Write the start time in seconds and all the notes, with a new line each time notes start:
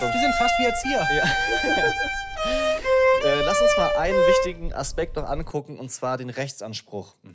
0.00 F5
0.82 G5
2.36 D#5
2.83 C5
3.21 D5
4.09 C5